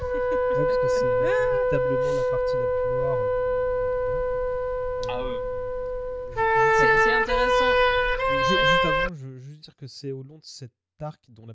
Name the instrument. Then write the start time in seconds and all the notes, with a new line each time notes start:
oboe
0.00 B4
6.36 A4
7.27 B4
8.18 C5